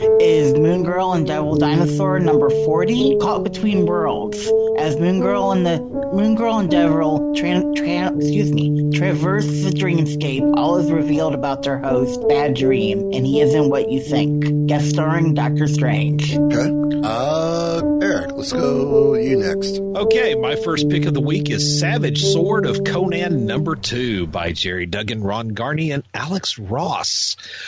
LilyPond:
\new Staff \with { instrumentName = "tuba" } { \time 4/4 \tempo 4 = 81 a4 fis4 d4 a4 | gis8 fis8 gis4 a4 b4 | cis'4 d'2 d4~ | d2 d'4 cis'4 |
b8 a8 g4 a4 d4~ | d2 d'4 cis'4 | d'8 cis'8 b8 a8 g4 a4 | d2 g2 | }